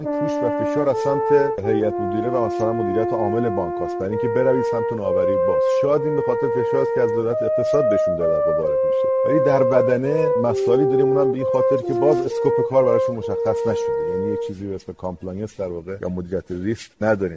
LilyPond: \new Staff \with { instrumentName = "horn" } { \time 4/4 \tempo 4 = 132 d'2 a'4. g'8 | f'1~ | f'4 ais'2 c''4~ | c''4 ais'2. |
dis''2 d''4 c''4~ | c''2 b'4 g'4~ | g'4 c''4 f'4 ais'4 | c''4 ais'2. | }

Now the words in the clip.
push و فشار از سمت هیئت مدیره و مثلا مدیریت عامل بانک هاست. برای اینکه بروی سمت نوآوری باز. شاید این به خاطر فشار است که از دولت اقتصاد بهشون در وارد میشه. ولی در بدنه مسائلی داریم اونم به این خاطر که باز scope کار براشون مشخص نشده. یعنی یک چیزی به اسم compliance در واقع یا مدیریت ریسک نداریم.